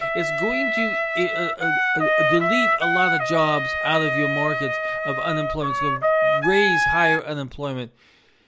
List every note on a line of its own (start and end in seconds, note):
0.00 1.58 E5
1.59 1.99 F#5
1.99 2.39 D#5
2.39 2.79 E5
2.80 3.19 F#5
3.19 5.59 D#5
5.60 6.00 C#5
6.01 6.41 D#5
6.41 7.19 G#5